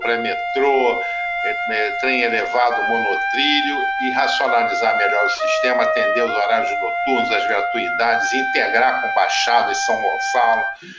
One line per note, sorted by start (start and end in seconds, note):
0.00 2.69 F5
2.69 4.46 G5
4.46 5.36 F5
5.38 6.27 D#5
6.27 8.06 F5
8.10 10.76 G5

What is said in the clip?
pré-metrô, trem elevado, monotrilho e racionalizar melhor o sistema, atender os horários noturnos, as gratuidades, integrar com Baixada e São Gonçalo,